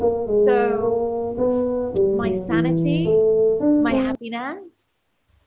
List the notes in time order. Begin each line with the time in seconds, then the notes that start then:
0.00 A#3
0.27 G#3
0.81 A#3
1.37 B3
1.94 G3
2.22 F#3
2.48 E3
3.05 A3
3.60 D4
3.90 C4